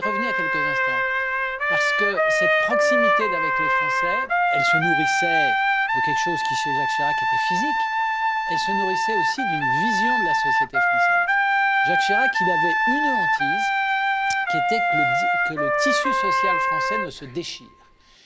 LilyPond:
\new Staff \with { instrumentName = "trumpet" } { \time 4/4 \tempo 4 = 112 c''2. d''4 | dis''4 d''4 c''2 | f''4 g''2 a''4~ | a''1~ |
a''4. g''8 a''2 | f''4 g''2 a''4~ | a''4 g''2 f''4~ | f''4 d''4 c''2 | }